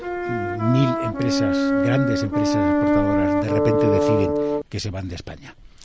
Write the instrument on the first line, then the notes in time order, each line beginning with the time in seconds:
bassoon
0.00 F4
0.58 E4
1.12 C#4
2.30 D4
3.45 D3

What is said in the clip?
mil empresas, grandes empresas exportadoras, de repente deciden que se van de España?